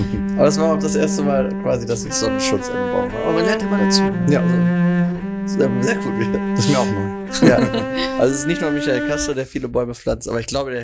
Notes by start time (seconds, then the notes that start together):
0.00 G3
2.09 C4
2.59 B3
3.11 A3
3.60 G3
4.11 F3
5.20 G3
7.27 C4
8.28 D4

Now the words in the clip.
aber das war auch das erste Mal quasi, dass ich Sonnenschutz an dem Baum habe. Aber man lernt immer dazu. Ne? Ja. Also, sehr, gut wieder. Das ist mir auch neu. Ja. Also es ist nicht nur Michael Kastor, der viele Bäume pflanzt, aber ich glaube, der